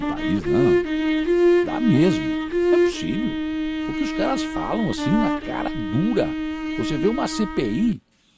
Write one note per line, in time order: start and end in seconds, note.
0.00 0.16 D4
0.16 0.37 D#4
0.44 0.84 F4
0.84 1.25 D#4
1.25 1.66 F4
1.66 2.49 D#4
2.51 2.92 F4
2.93 4.97 D#4
4.97 5.39 D4
5.42 7.92 D#4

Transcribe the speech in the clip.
país, não. Dá mesmo. Não é possível. O que os caras falam assim na cara dura. Você vê uma CPI